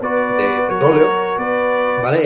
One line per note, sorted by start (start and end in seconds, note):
0.00 0.68 B3
0.00 2.06 F#4
0.00 0.70 B4
0.00 0.69 D5
0.68 1.37 F#3
0.68 1.38 A#4
0.68 1.38 C#5
1.37 2.06 B3
1.37 2.06 B4
1.37 2.06 D5